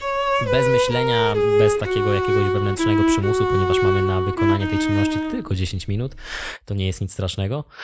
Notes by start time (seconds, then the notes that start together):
0.00 C#5
0.46 B4
0.90 A#4
1.34 G#4
1.84 F#4
2.77 E4
3.22 F#4
4.36 E4
4.59 D#4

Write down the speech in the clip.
bez myślenia, bez takiego jakiegoś wewnętrznego przymusu, ponieważ mamy na wykonanie tej czynności tylko 10 minut. To nie jest nic strasznego,